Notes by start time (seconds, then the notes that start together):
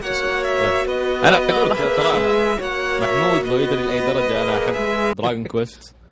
0.00 A#3 F#4 C#5 F#5
0.43 E5
0.85 B3 B4 D#5
1.71 A#3 G#4 E5
2.14 G#3
2.57 A#3 F#4 C#5 F#5
3.00 E5
3.43 B3 B4 D#5
4.30 A#3 G#4
4.73 G#3 E5